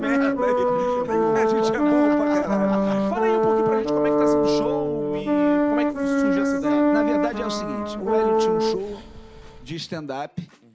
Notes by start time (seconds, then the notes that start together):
0.00 C#4
0.35 B3
1.07 A3
1.76 D4
2.46 G3
3.14 A3
3.83 D3
5.24 D4
5.93 C#4
6.62 D4
7.32 G#3
8.05 A3